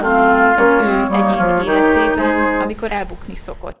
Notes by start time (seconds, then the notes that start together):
0.00 A3 C4 F4 F5
0.55 A#3 C#4 C#5
0.84 G#3 C4
1.08 G3 A#3 D#4
1.36 F3 F4
1.62 D#3 D#4 G4
2.17 G#3 G#4 C5